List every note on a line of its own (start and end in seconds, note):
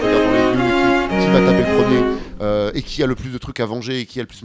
0.00 0.53 C4
0.00 0.54 D#4
0.00 0.29 G#4
0.00 0.55 D#5
0.31 0.57 F#4
0.53 1.07 C#4
0.53 1.63 C#4
0.53 1.09 F4
0.53 1.08 F5
1.08 1.63 F#3
1.08 1.63 A#4
1.08 2.17 D#5
1.63 2.17 G#3
1.63 2.17 C4
1.63 1.90 G#4
1.90 2.17 F#4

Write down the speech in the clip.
regardent dans les yeux et qui, qui va taper le premier, euh, et qui a le plus de trucs à venger et qui a le plus